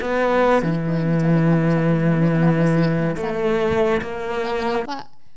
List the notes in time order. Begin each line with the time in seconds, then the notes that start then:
0.00 B3
0.62 E3
3.16 A3
4.01 A#3